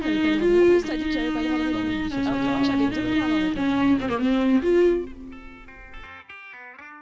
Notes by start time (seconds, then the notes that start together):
0.00 D#4
0.40 F4
0.84 D#4
2.10 C#4
2.91 D#4
3.56 C#4
4.00 C4
4.09 A#3
4.19 C4
4.62 F4